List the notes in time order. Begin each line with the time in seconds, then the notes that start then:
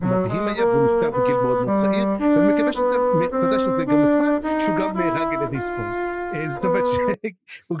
0.01 F#3
0.28 G#3
0.56 A#3
1.11 B3
1.65 G3
2.18 D4
2.74 B3
3.30 C4
3.85 D4
4.42 D#4
4.94 E4
5.53 F4
6.61 B3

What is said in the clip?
מדהים היה והוא נפטר בגיל מאוד מאוד צעיר ואני מקווה שזה אתה יודע שזה גם מחווה שהוא גם נהרג על ידי ספורס. אה, זאת אומרת שהוא